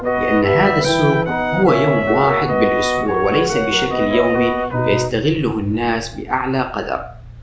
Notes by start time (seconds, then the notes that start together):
0.00 B3 F#4 B4 D#5
0.42 G3 B3 E5
0.65 F#3
0.84 E3 E4 G5
1.25 B3 D#4 F#5
1.62 A#3 C#4 C#5 E5
2.06 G#3 F#4
2.26 A#3
2.45 B3 B4 D#5
3.06 F#3 A#4 C#5
3.28 G#3 B4
3.48 A#3 C#5 F#5
3.69 F#3 A#4
3.90 B3 B4 D#5
4.09 E4 C#5
4.30 F#4 B4
4.69 B2 D#4 F#4 B4